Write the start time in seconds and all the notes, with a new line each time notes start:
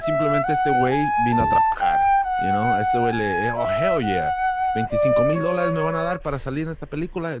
0.00 E5
0.43 F#5
0.89 G#5
1.31 A5
1.79 G5
2.23 F#5
3.10 G#5
3.55 E5
4.00 F#5
4.90 D5
5.33 C#5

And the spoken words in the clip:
simplemente este güey vino a trabajar, you know? Este güey le, oh, hell yeah. 25 mil dólares me van a dar para salir en esta película.